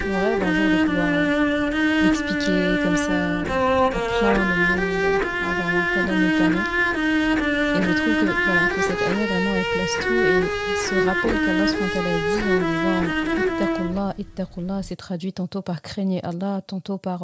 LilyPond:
\new Staff \with { instrumentName = "cello" } { \time 4/4 \tempo 4 = 138 g'4 dis'4 d'2 | dis'4 d'2. | c'4 ais4 f'4 g'4 | f'2 dis'4 f'4 |
dis'4 d'4 dis'4 f'4 | g'8 gis'8 ais'2 fis'4 | gis'4 fis'8 f'8 dis'4 gis'4~ | gis'8 fis'8 e'4 dis'8 e'16 fis'16 e'4 | }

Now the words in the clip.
Mon rêve un jour de pouvoir l'expliquer comme ça à plein de monde, ah, vraiment qu'Allah nous le permette. Et je trouve que voilà que cette ayah vraiment elle place tout et ce rappel qu'Allah a dit en disant ittaqullah ittaqullah c'est traduit tantôt par craignez Allah, tantôt par